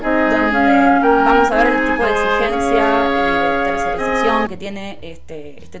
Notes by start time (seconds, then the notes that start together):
0.00 C4 D#4 G#4 D#5
0.50 C#4 F5
1.01 A#3 A#4 G5
1.48 C4 D#4 G#4 G#5
1.99 G#3 G#4 C5
2.47 C#4 C#5 F5
3.97 C4 D#5 G#5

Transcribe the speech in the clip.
donde vamos a ver el tipo de exigencia y de tercerización que tiene este, este